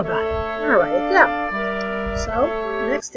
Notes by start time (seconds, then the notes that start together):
0.00 A3 A4 C#5 E5
0.76 D4 D5 F5
1.50 G3 A#4 E5
2.27 A3 A4 C#5
2.64 G4